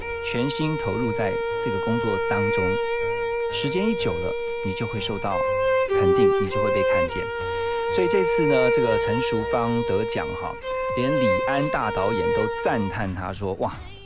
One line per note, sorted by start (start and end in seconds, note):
0.00 5.29 A#4
5.30 5.89 C5
5.89 6.47 G4
6.50 7.08 C5
7.08 10.61 A#4
10.61 11.79 C5
11.80 12.97 A#4